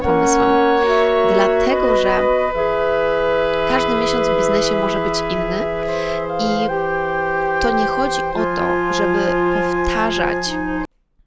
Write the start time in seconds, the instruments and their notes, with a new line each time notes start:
0.00 bassoon A#3, clarinet C#4, oboe C#5, flute F#5
0.83 clarinet F#4, flute E5
1.68 bassoon B3, oboe B4, flute D#5
2.53 bassoon E3, clarinet G#4, flute E5
5.86 oboe C5
6.28 flute F5
6.67 clarinet G4, flute G5
8.34 bassoon F3, clarinet F4, flute G#5
10.45 clarinet D#4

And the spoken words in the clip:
pomysłem. Dlatego, że każdy miesiąc w biznesie może być inny i to nie chodzi o to, żeby powtarzać